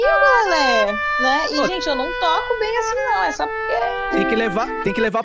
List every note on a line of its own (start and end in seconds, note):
0.01 0.43 G4
0.45 0.87 C5
0.87 1.50 D5
1.51 1.70 C5
1.70 2.75 B4
2.75 2.95 A4
2.95 3.37 G#4
3.39 3.79 A4
3.79 4.64 G4
4.67 4.85 A4
4.85 5.06 B4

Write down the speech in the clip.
o Lelé? Né? E, Pô. gente, eu não toco bem assim, não. É só porque. Tem que levar, tem que levar